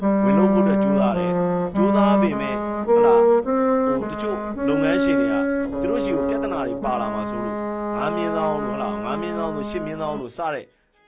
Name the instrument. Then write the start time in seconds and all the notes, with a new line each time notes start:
bassoon
0.00 G3
1.12 F3
1.73 G3
2.30 G#3
2.86 A#3
3.44 C4
3.99 G#3
4.54 C#4
5.70 C#3
6.81 G#3